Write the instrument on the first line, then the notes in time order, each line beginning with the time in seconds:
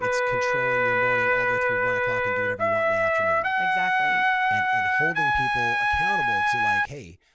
trumpet
0.00 B4
2.59 E5
3.43 F#5
5.15 G#5